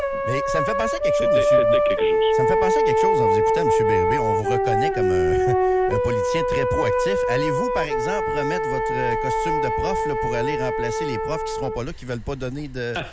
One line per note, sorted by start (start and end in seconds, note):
0.00 0.98 C#5
0.99 1.97 D5
1.97 4.43 A4
4.43 4.91 G4
4.91 5.89 F#4
5.89 7.86 B4
7.88 11.82 A4